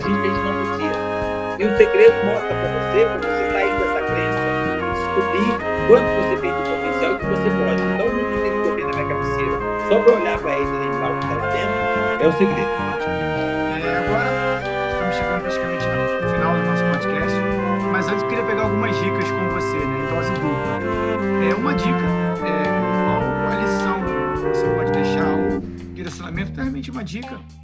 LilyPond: <<
  \new Staff \with { instrumentName = "trumpet" } { \time 4/4 \tempo 4 = 75 cis''4 gis''4 fis''2 | f''4 dis''4 cis''4 dis''4 | f''4 dis''2 cis''4 | c''4 cis''4~ cis''16 f''4 gis''8.~ |
gis''16 g''4 f''4 g''8 f''8 dis''8.~ | dis''16 d''4.~ d''16 c''2~ | c''1 | d''8 c''8 ais'4 a'8 g'4. | }
  \new Staff \with { instrumentName = "clarinet" } { \time 4/4 gis'2 cis''4 dis''4 | ais'2. gis'4~ | gis'4 ais'4 gis'2~ | gis'2~ gis'16 c''4 ais'8.~ |
ais'4~ ais'16 b'8 c''8 d''4 c''8.~ | c''4~ c''16 b'4 g'4.~ g'16~ | g'2 f'8 g'8 a'4~ | a'4. g'8 fis'4 d'4 | }
  \new Staff \with { instrumentName = "trombone" } { \time 4/4 f'4 dis'4 ais'4 gis'4~ | gis'8 f'8 fis'4 f'4 dis'4 | cis'8 c'8 cis'4 c'4 f'4 | dis'4 f'2.~ |
f'16 dis'4 gis'4 g'4.~ g'16~ | g'16 gis'4 g'8. f'16 e'4.~ e'16~ | e'4. d'8 c'4 f'8 dis'8 | d'2 c'8 ais4. | }
  \new Staff \with { instrumentName = "cello" } { \time 4/4 cis'4 c'4 ais4 c'4 | d'4 dis'4 ais4 c'4 | cis'4 fis4 gis4 cis4 | gis4 cis4~ cis16 a4 ais8.~ |
ais16 dis'4 d'8 c'8 b4 c'8.~ | c'16 f4 g4~ g16 c4.~ | c4 c'8 ais8 a8 g8 f4 | fis4 g4 d4 g,4 | }
>>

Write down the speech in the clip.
gente que a gente não podia. E o segredo mostra para você, para você sair dessa crença e descobrir quanto você tem de potencial e que você pode. Então, um dos livros que eu tenho na minha cabeceira, só para olhar para ele e lembrar o que está lá dentro, é o segredo. Ótimo. É, agora, estamos chegando praticamente no final do nosso podcast, mas antes eu queria pegar algumas dicas com você, né, em dose dupla. É, uma dica é qual a lição que você pode deixar ou direcionamento, realmente uma dica